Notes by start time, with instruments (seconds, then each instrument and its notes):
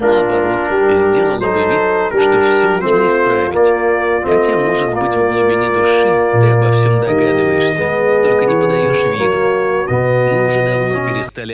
0.00 tuba A#3, trombone D4, horn F4, trumpet A#4
0.69 tuba G3, horn G4
1.39 tuba F#3, trombone D#4, horn A4, trumpet C5
2.10 tuba G3, horn G4, trumpet A#4
2.16 trombone D4
2.80 tuba A3, trombone C4, horn F4, trumpet C5
3.51 trombone A#3, tuba A#3, trumpet D5
4.21 tuba A3, trombone C4, trumpet D#5
4.93 trombone A#3, tuba A#3, trumpet D5
6.32 tuba A#2
7.06 tuba D#3, horn G4, trumpet D#5
7.74 tuba G#3, trombone B3, horn G#4
8.46 tuba E3, trumpet C#5
8.83 tuba C#3
9.17 tuba F#3, trombone A#3, horn F#4
9.86 tuba B2, trombone B3, trumpet D#5
10.91 trombone C#4